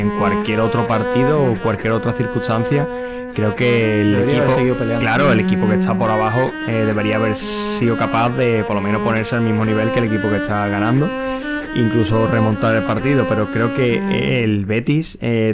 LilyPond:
\new Staff \with { instrumentName = "cello" } { \time 4/4 \tempo 4 = 134 gis4 ais4 b4 fis8 ais8 | b2.~ b8 ais8 | gis8 dis'4 b4 cis'4 fis8~ | fis4. fis'8 f'8 dis'8 cis'8 c'8~ |
c'8 gis4 cis'4 ais4 gis8~ | gis8 ais4 c'4 d'4 dis'8~ | dis'8 c'4 d'8 dis'4 c'4 | cis'4 c'4 cis'4 g4 | }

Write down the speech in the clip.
en cualquier otro partido o cualquier otra circunstancia, creo que el Debería haber equipo. seguido peleando. Claro, el equipo que está por abajo eh, debería haber sido capaz de por lo menos ponerse al mismo nivel que el equipo que está ganando. Incluso remontar el partido, pero creo que el Betis eh,